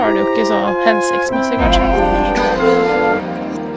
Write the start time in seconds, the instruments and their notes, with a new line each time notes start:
0.00 tuba E4, trombone G4, horn C5, trumpet A#5
0.63 trombone F4, tuba F4, trumpet G#5
1.28 tuba C4, trombone E4, trumpet G5
1.91 tuba G3, trombone D4
2.26 horn B4
2.57 tuba A3, trombone C4, horn A4, trumpet F5
2.86 tuba B3, trombone D4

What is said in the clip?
var det jo ikke så hensiktsmessig, kanskje.